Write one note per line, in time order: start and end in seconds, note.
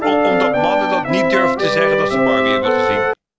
0.00 0.28 D4
0.00 0.53 A4
0.00 1.05 D5
0.00 0.53 F5
0.28 0.53 C4
0.53 1.06 B3
0.53 1.06 D4
0.53 1.04 G5
1.04 1.57 C4
1.04 1.32 E4
1.04 1.60 C5
1.04 1.57 E5
1.32 1.56 F4
1.56 2.10 G3
1.56 2.62 G4
1.56 2.11 B4
1.56 2.09 D5
2.09 2.63 C4
2.09 3.13 C5
2.09 2.62 E5
2.62 2.89 B3
2.62 3.13 A4
2.62 3.13 F#5
2.92 3.13 A3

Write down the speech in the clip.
Om, omdat mannen dat niet durven te zeggen dat ze Barbie hebben gezien.